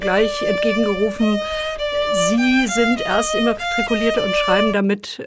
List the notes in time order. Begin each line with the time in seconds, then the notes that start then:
0.01 D5
1.18 D#5
1.78 D5
2.37 G5
2.68 F5
2.96 D#5
3.59 F5
3.87 D#5
4.17 D5